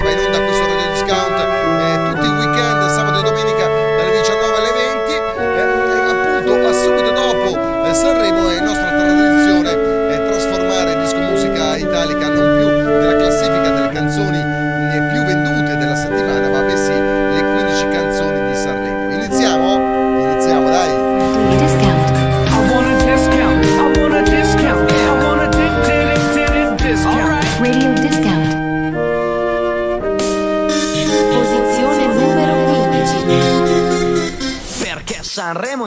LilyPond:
<<
  \new Staff \with { instrumentName = "clarinet" } { \time 4/4 \tempo 4 = 56 d''4 e''4 fis''4 e''4~ | e''4 fis''4 d''4 e''4 | fis''4 e''2 d''4 | e''4 fis''2 g''4~ |
g''2 dis''2~ | dis''4 g''4 ais''8 g''8 f''4~ | f''4 g''2 d''4 | dis''4 c''2 gis'4 | }
  \new Staff \with { instrumentName = "flute" } { \time 4/4 b'4 cis''4 d''4 cis''4~ | cis''2 b'4 a'4~ | a'1~ | a'2. b'4~ |
b'2 g'2~ | g'4 c''4 ais'8 gis'8 c''4 | ais'1~ | ais'4 gis'4 g'4 f'4 | }
  \new Staff \with { instrumentName = "cello" } { \time 4/4 g'2 a'2~ | a'4 fis'2 e'4 | d'4 cis'2 d'4~ | d'8 cis'8 d'2.~ |
d'2 c'2~ | c'4 dis'2. | d'4 dis'2 f'4 | dis'2 c'2 | }
  \new Staff \with { instrumentName = "tuba" } { \time 4/4 g4 fis8 e8 d4 a4~ | a4 ais4 b4 cis'4 | d'4 a4. g8 fis8 d8 | a4 d2 g4~ |
g2 c'2 | c4 c'4 g4 gis4 | ais4 dis2 ais4 | g4 gis4 e4 f4 | }
>>